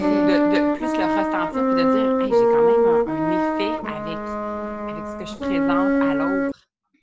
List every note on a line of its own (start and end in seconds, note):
0.00 0.77 D4
0.80 1.52 D#4
1.52 2.29 C4
2.29 3.05 A#3
3.05 3.82 D#4
3.82 5.36 G#3
5.39 6.52 C#4